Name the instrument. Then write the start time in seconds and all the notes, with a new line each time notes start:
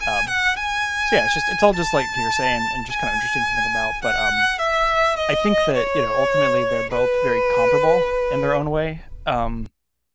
violin
0.00 G#5
0.27 F#5
0.56 G#5
1.73 A5
2.88 G#5
4.01 F#5
4.58 E5
5.16 D#5
5.74 C#5
6.90 B4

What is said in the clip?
Um, so yeah, it's just it's all just like hearsay and, and just kind of interesting to think about. But um, I think that you know ultimately they're both very comparable in their own way. Um,